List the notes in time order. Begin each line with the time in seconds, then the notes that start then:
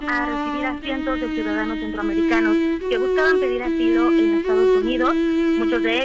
0.00 D4
0.82 D#4
2.00 E4
2.80 F#4
3.64 E4
4.43 F#4
4.81 E4